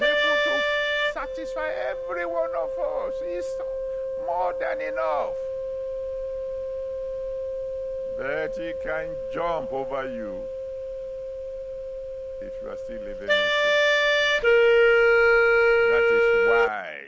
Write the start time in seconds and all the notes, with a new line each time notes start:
0.00 D5
1.13 C5
13.28 D5
14.42 A#4